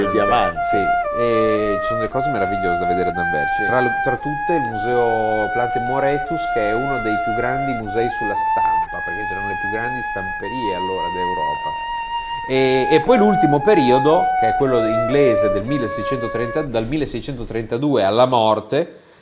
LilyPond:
\new Staff \with { instrumentName = "flute" } { \time 4/4 \tempo 4 = 115 d''4 f''4 d''4 dis''4 | f''2 g''2 | gis''4 fis''2. | f''2. fis''8 gis''8 |
a''4 gis''2. | ais''1 | gis''4 fis''4 gis''4 fis''4 | e''4 d''4 cis''2 | }